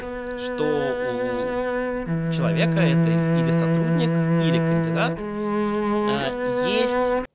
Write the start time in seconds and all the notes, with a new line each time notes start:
0.00 B3
2.06 E3
5.17 G#3
6.21 B3